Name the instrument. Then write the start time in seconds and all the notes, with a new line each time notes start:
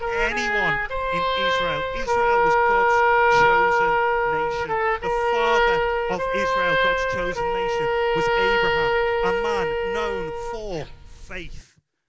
oboe
0.00 A#4
0.30 G#4
0.89 C5
2.06 A#4
4.68 A4
5.02 A#4
6.17 C5
7.35 A#4